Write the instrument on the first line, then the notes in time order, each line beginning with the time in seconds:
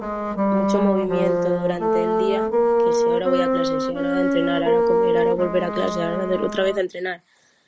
bassoon
0.00 G#3
0.35 G3
1.07 F3
1.79 A3
2.50 A#3
3.23 C4
3.93 C#4
4.64 A#3
5.37 G#3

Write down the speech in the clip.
mucho movimiento durante el día, que si ahora voy a clase, si ahora a entrenar, ahora a comer, ahora volver a clase, ahora otra vez a entrenar.